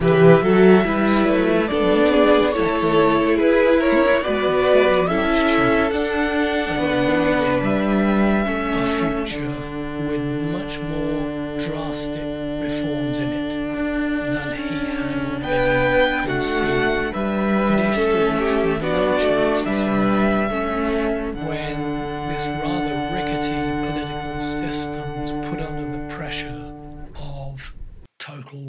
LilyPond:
<<
  \new Staff \with { instrumentName = "violin" } { \time 4/4 \tempo 4 = 71 e''2 d''4 cis''4 | b'8 cis''8 d''4 e''4 fis''4~ | fis''4 e''2 fis''4~ | fis''1~ |
fis''2~ fis''16 g''4 fis''8.~ | fis''16 e''2 d''4 e''8.~ | e''4~ e''16 fis''2~ fis''8.~ | fis''1 | }
  \new Staff \with { instrumentName = "violin" } { \time 4/4 b'8 a'8 b'4 a'8 gis'8 a'4 | gis'8 ais'8 b'4 a'2 | b'2 a'2~ | a'1~ |
a'2~ a'16 b'4 fis'8.~ | fis'16 b'4 a'8 g'8 fis'4 b'8.~ | b'16 a'2.~ a'8.~ | a'1 | }
  \new Staff \with { instrumentName = "viola" } { \time 4/4 g'8 fis'8 e'4 d'4 e'4~ | e'4 fis'4 e'4 d'4~ | d'2 cis'4 d'4~ | d'1~ |
d'1~ | d'4~ d'16 cis'4 d'4.~ d'16~ | d'16 cis'4 d'2~ d'8.~ | d'1 | }
  \new Staff \with { instrumentName = "cello" } { \time 4/4 e8 fis8 g8 a8 b4 a4 | e'4 b4 cis'4 d'4 | b4 g4 a4 d4~ | d1~ |
d16 d'4 cis'4 b4 a8.~ | a16 g4 a4 b8 a8 g8.~ | g16 a4 d2~ d8.~ | d1 | }
>>